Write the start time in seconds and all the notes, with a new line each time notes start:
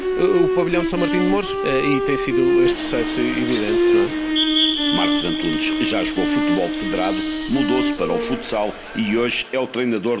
0.00 F#4
0.70 E4
0.94 D4
1.40 G4
2.30 F4
2.74 D#4
3.66 F4
4.07 D#4
4.77 D4
5.24 D#4
6.15 D4
6.60 D#4
7.53 D4
7.97 A#3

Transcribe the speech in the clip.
o pavilhão de São Martinho de Mouros eh, e tem sido este sucesso evidente, não é? Marcos Antunes já jogou futebol federado, mudou-se para o futsal e hoje é o treinador